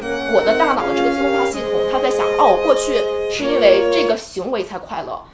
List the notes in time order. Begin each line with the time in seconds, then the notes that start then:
0.00 A#3 C#4 A#4 F#5
0.40 C4 D#4
0.76 C#4 F4 G#4 F5
1.17 G4 A#4
1.52 G#3 G#4 C5 D#5
3.40 A#3 F4 A#4 C#5